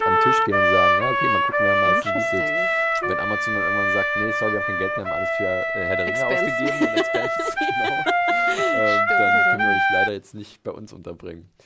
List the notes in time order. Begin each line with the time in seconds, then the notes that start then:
0.00 A4
0.51 D5
1.00 C#5
1.51 D5
2.05 E5
3.02 D5
5.04 E5
7.56 G5
8.05 F5
8.56 E5
9.06 F5
9.58 G5